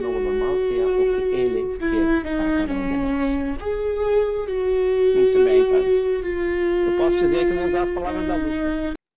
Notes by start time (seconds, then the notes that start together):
0.00 F#4
1.80 E4
2.24 D#4
2.67 C#4
3.60 G#4
4.47 F#4
6.22 F4
8.06 D#4